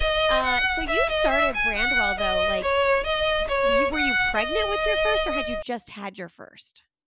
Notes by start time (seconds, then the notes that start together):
0.00 D#5
0.42 F#5
0.87 E5
1.09 D#5
1.30 E5
1.54 G#5
1.75 F#5
2.17 D#5
2.62 C#5
3.04 D#5
3.48 C#5
3.93 F#5
4.34 D#5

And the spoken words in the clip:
Uh, so, you started Brandwell, though. Like, were you pregnant with your first or had you just had your first?